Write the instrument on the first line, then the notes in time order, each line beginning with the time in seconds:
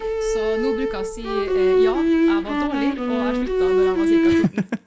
viola
0.00 A4
1.24 G4
1.47 F#4
1.94 E4
2.48 D4
2.70 C#4
2.96 B3
3.46 F#4
3.95 E4